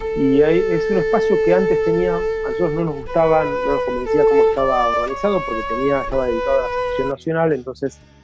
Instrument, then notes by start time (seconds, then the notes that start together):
viola
0.00 A4
3.06 B4
4.05 A4
4.56 D5
5.08 C#5
6.12 B4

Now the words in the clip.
Y es un espacio que antes tenía, a nosotros no nos gustaba, no nos convencía cómo estaba organizado, porque tenía, estaba dedicado a la selección nacional, entonces